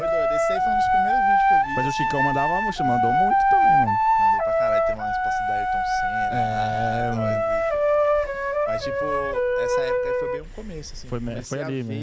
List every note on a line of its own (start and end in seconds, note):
0.00 0.55 E5
0.55 1.09 F#5
1.09 1.62 G5
1.62 2.72 A5
2.76 3.30 F#5
3.30 3.85 G5
3.85 4.39 A5
4.39 4.94 E5
4.98 7.16 F#5
7.16 7.70 E5
7.70 8.25 D5
8.26 8.52 C#5
8.52 8.65 D5
8.65 8.79 E5
8.80 9.32 C#5
9.32 10.42 B4